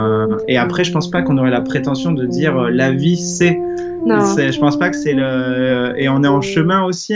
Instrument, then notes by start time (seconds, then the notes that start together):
tuba
0.00 A3
0.57 F3
1.15 C4
2.26 F3
3.43 F4
3.98 E4
4.54 D4
5.10 C4
5.68 B3
6.25 G3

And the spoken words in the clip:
et après, je pense pas qu'on aurait la prétention de dire la vie, c'est. Je pense pas que c'est le. Et on est en chemin aussi.